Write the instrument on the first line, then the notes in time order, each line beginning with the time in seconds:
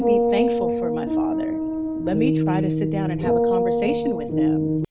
tuba
0.00 A#3
1.06 D#4
2.11 D#3
3.22 A#3
4.29 D#3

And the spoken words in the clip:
be thankful for my father let me try to sit down and have a conversation with him